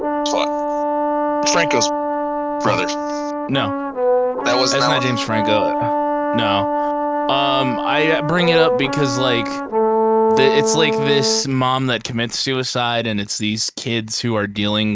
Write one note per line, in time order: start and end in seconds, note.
0.00 3.52 D4
3.52 3.93 C#4
3.93 4.37 B3
4.41 5.28 C#4
5.28 8.37 D4
8.38 8.82 B3
8.85 9.69 C#4
9.69 11.45 A3